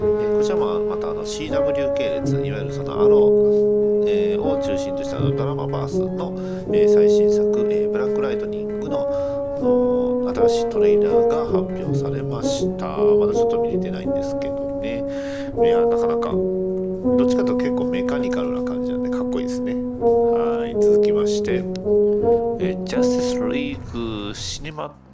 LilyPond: \new Staff \with { instrumentName = "tuba" } { \time 4/4 \tempo 4 = 81 gis2 cis'4 cis4 | gis2 cis'4 cis4 | fis4 gis2. | cis'4 b4 ais8 gis8 ais8 fis8 |
cis8. cis'16 fis8 gis8 ais8 fis8 cis'4~ | cis'4 ais4 fis4 b4~ | b2. ais4 | gis4 fis8 gis8 ais8 fis8 b4 | }